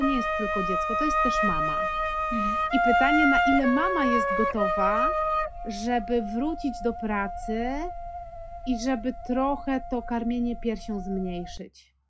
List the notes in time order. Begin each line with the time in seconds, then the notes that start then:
0.00 D#5
2.70 F5
3.61 C#5
4.56 D#5
5.45 F5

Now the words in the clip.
nie jest tylko dziecko, to jest też mama. Mhm. I pytanie, na ile mama jest gotowa, żeby wrócić do pracy i żeby trochę to karmienie piersią zmniejszyć.